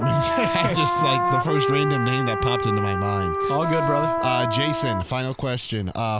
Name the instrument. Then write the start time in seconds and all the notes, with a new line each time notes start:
trombone
0.00 E4
0.73 F4
1.46 G4
3.60 E4